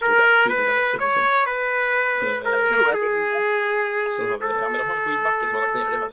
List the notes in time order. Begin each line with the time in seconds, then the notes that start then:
0.01 A#4
0.49 B4
0.99 C#5
1.45 B4
2.44 A#4
2.93 G#4
4.40 A4